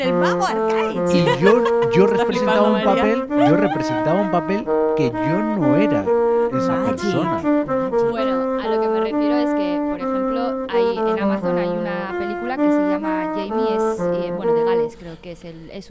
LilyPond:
\new Staff \with { instrumentName = "bassoon" } { \time 4/4 \tempo 4 = 129 f4 a4 f4 ais4~ | ais4 b4 c'4 d'4 | dis'2 dis4 dis'4 | d'4 ais4 c'4 f'8 e'8 |
d'8 c'8 ais8 c'4 a4 d'8~ | d'4. c'4. ais8 a8 | g8 f4. f'4 d'4 | dis'4 a4 f4 ais4 | }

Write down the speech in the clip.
el mago Arcade. Y yo, yo representaba flipando, un María. papel, yo representaba un papel que yo no era esa Magic, persona. Magic. Bueno, a lo que me refiero es que, por ejemplo, hay en Amazon hay una película que se llama Jamie, es bueno de Gales, creo que es el, es